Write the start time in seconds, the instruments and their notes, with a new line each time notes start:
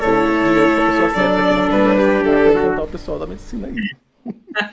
0.00 bassoon A3, viola E4, trumpet A4, violin C#5
1.13 bassoon F#3, viola D4, violin D5
1.70 bassoon G3, violin B4
1.97 trumpet G4
2.23 bassoon D3, violin A4
2.55 trumpet F#4